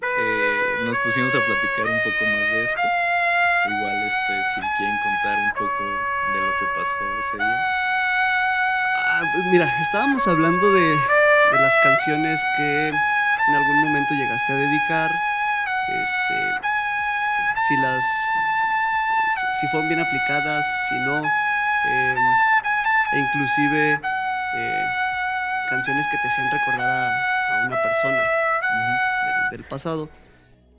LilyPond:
\new Staff \with { instrumentName = "trumpet" } { \time 4/4 \tempo 4 = 65 b'4 cis''4 dis''4 f''4 | fis''4 gis''4 cis''2 | fis''2 gis''4 cis''4 | d''8 e''8 fis''4 gis''8 a''8 gis''4~ |
gis''4 fis''4 gis''4 a''4~ | a''4 fis''2 gis''4 | a''8 gis''16 a''16 gis''4 fis''2 | gis''4 fis''4 e''4 fis''4 | }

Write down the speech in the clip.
Eh, nos pusimos a platicar un poco más de esto. Igual, este, si quieren contar un poco de lo que pasó ese día. Ah, pues mira, estábamos hablando de, las canciones que en algún momento llegaste a dedicar. Este. Si las. Si, fueron bien aplicadas, si no. Em, e inclusive eh, canciones que te hacían recordar a, una persona del, del, pasado.